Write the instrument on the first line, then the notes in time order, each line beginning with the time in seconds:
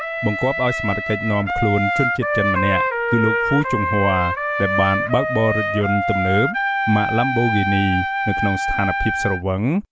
trumpet
0.00 E5
1.46 F5
2.21 D5
2.55 C5
2.91 A#4
3.63 C5
4.35 D5
5.09 D#5
5.82 F5
6.53 G5